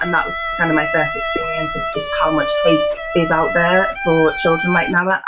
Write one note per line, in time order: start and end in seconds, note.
0.00 1.94 E5
1.94 2.92 D5
2.97 3.94 E5
3.94 4.93 G5